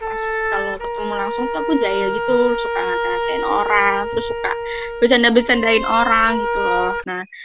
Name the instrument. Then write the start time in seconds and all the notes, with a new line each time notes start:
oboe
0.00 A4
0.79 A#4
5.51 C5
6.26 A#4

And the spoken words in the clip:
pas kalau ketemu langsung tuh aku jahil gitu. Suka ngata-ngatain orang terus suka bercanda-bercandain orang gitu loh. Nah